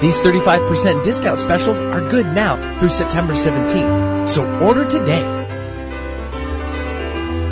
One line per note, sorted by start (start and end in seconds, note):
0.00 1.07 B3
1.07 2.16 C4
2.19 2.73 F4
2.75 3.27 E4
3.27 4.36 D4
4.38 5.44 C4